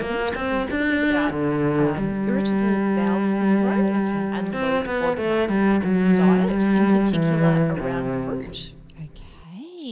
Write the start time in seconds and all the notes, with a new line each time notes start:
0.00 A#3
0.34 C4
0.70 D4
1.30 D3
1.97 G3
4.52 C4
4.85 B3
5.17 A3
5.48 G3
5.84 F#3
6.48 G3
7.11 E3
7.79 C3